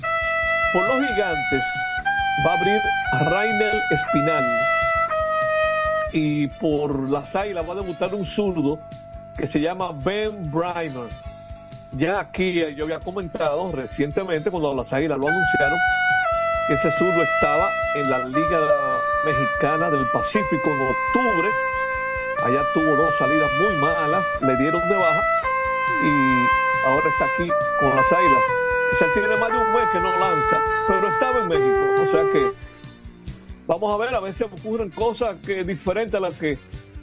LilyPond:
\new Staff \with { instrumentName = "trumpet" } { \time 4/4 \tempo 4 = 59 e''4 fis''4 g''4 fis''4 | e''4 dis''4 e''2~ | e''1~ | e''2. fis''4 |
e''2 d''2 | c''2 d''2 | e''4 c''2 d''8 c''8 | b'4 a'2 g'4 | }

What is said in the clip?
Por los gigantes va a abrir Rainel Espinal. Y por las águilas va a debutar un zurdo que se llama Ben Brymer. Ya aquí eh, yo había comentado recientemente cuando las águilas lo anunciaron que ese zurdo estaba en la Liga Mexicana del Pacífico en octubre. Allá tuvo dos salidas muy malas, le dieron de baja y ahora está aquí con las águilas. O sea, tiene más de un mes que no lanza, pero estaba en México. O sea que vamos a ver, a si ocurren cosas que diferentes a las que